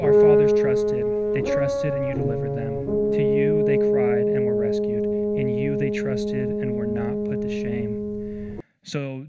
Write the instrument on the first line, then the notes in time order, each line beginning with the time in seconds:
tuba
0.00 G#3
1.44 C#4
2.16 C#3
2.86 G#3